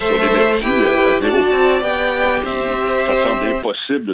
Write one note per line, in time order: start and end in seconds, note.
0.00 0.61 A3
0.00 0.58 A4
0.00 0.61 C5
0.00 0.59 E5
0.60 1.21 E4
0.60 1.21 G4
0.60 1.20 B4
0.60 1.21 G5
1.20 1.51 D4
1.20 1.80 F#4
1.20 2.42 D5
1.20 1.82 A5
1.51 1.81 C4
1.80 2.41 B3
1.80 3.62 G4
1.80 2.44 G5
2.43 3.63 C4
2.43 3.63 C5
2.43 3.63 E5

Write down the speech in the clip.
sur l'énergie à, à, zéro. Euh, il, ça semble impossible